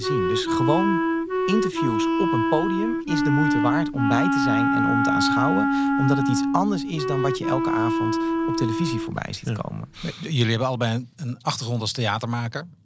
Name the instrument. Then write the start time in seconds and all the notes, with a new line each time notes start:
clarinet
0.00 F#4
0.43 E4
1.26 F#4
1.73 E4
3.04 D4
3.91 C#4
6.94 F#4
7.39 E4